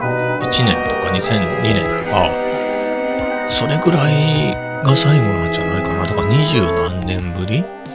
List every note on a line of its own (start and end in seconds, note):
0.00 0.42 B2
0.00 0.39 D#4
0.00 0.40 F#4
0.00 0.40 B4
0.39 0.84 B3
0.39 1.20 F#4
0.39 6.48 B4
0.39 1.22 D#5
0.84 1.20 A#3
1.20 1.40 G#3
1.20 2.03 G#4
1.20 2.04 E5
1.43 1.61 F#3
1.61 2.02 E3
2.03 4.05 B3
2.03 4.86 D#4
2.03 4.88 F#5
4.05 4.86 B2
4.86 6.08 E3
4.86 6.07 G#4
4.86 6.50 E5
6.08 6.48 G#3
6.08 6.88 E4
6.49 6.88 A3
6.49 6.88 A4
6.49 6.88 C#5